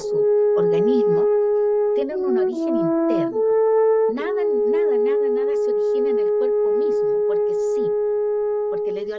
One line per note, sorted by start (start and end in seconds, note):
0.00 2.08 G#4
2.10 2.52 F#4
2.52 3.31 E4
3.31 4.15 A4
4.15 9.14 G#4